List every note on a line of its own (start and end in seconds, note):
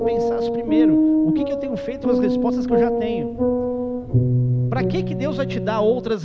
0.00 0.67 A#3
0.67 1.35 D#4
1.35 2.03 C#4
2.03 2.70 B3
2.70 3.38 A#3
3.38 4.06 B3
4.12 4.78 B2
4.78 6.12 F#3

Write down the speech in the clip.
pensasse primeiro, o que, que eu tenho feito com as respostas que eu já tenho? Para que, que Deus vai te dar outras